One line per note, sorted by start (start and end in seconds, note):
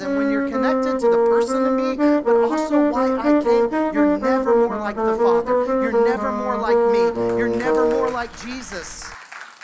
0.00 0.49 C#4
0.51 1.00 C4
1.00 1.46 A#3
1.46 1.95 C4
1.97 2.22 D4
2.24 2.49 A#3
2.49 2.70 D#4
2.70 2.94 D4
2.94 3.18 C4
3.23 3.43 D4
3.43 3.68 A#3
3.71 3.93 D#4
3.93 4.18 D4
4.21 4.45 C4
4.45 4.68 A#3
4.68 4.93 G#3
4.95 5.17 A3
5.17 5.41 A#3
5.45 5.65 B3
5.65 5.90 C4
5.91 6.15 A#3
6.15 6.64 G#3
6.65 7.13 A#3
7.13 7.62 A#2
7.63 8.12 D#3